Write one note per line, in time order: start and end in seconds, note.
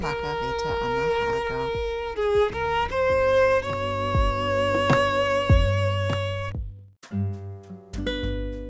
0.01 2.15 A#4
2.15 2.51 G#4
2.52 2.88 A#4
2.90 3.62 C5
3.62 6.51 C#5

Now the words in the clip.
Margarete Anna Hager.